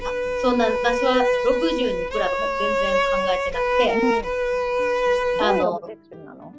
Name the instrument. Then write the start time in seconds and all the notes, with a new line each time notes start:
violin
0.00 B4
2.10 C#5
3.52 B4
3.87 A#4
4.23 B4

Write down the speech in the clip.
あそんな私は60にいくらとか全然考えてなくて、うん。あの